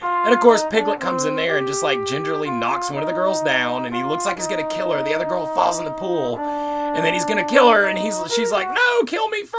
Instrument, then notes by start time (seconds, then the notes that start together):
trombone
0.02 F4
0.48 D#4
0.76 D4
0.99 C4
1.48 G4
2.45 F4
2.94 D#4
3.91 F4
4.37 D#4
6.36 D4
7.80 D#4
8.29 A#4
8.55 F#4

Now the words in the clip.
and of course piglet comes in there and just like gingerly knocks one of the girls down and he looks like he's gonna kill her the other girl falls in the pool and then he's gonna kill her and he's she's like no kill me